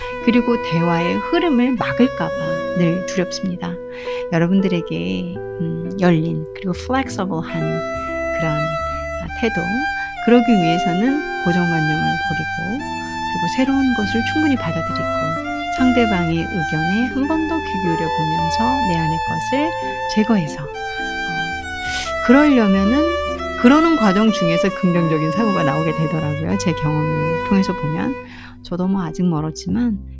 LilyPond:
\new Staff \with { instrumentName = "violin" } { \time 4/4 \tempo 4 = 68 b'2 cis''2 | b'1~ | b'8 e''2 g''4 f''8~ | f''8 g''2 a''4 g''8~ |
g''8 e''4 f''4 g''4 a''8~ | a''2.~ a''8 g''8~ | g''8 fis''8 e''8 d''4 e''4 d''8 | cis''2 b'2 | }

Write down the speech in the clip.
그리고 대화의 흐름을 막을까 봐 늘 두렵습니다. 여러분들에게 음 열린 그리고 flexible한 그런 아 태도 그러기 위해서는 고정관념을 버리고 그리고 새로운 것을 충분히 받아들이고 상대방의 의견에 한 번 더 귀 기울여 보면서 내 안의 것을 제거해서 어 그러려면은 그러는 과정 중에서 긍정적인 사고가 나오게 되더라고요. 제 경험을 통해서 보면. 저도 뭐 아직 멀었지만